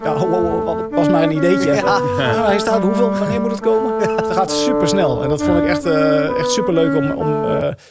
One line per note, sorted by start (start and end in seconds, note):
0.00 0.89 A3
0.90 1.34 D4
1.34 1.79 C#4
1.80 2.22 B3
2.22 2.67 A3
2.69 3.58 G3
3.60 4.45 A3
4.45 5.35 D3
5.37 5.82 D4
5.82 6.26 C#4
6.27 6.71 B3
6.71 7.16 C#4
7.18 7.61 A3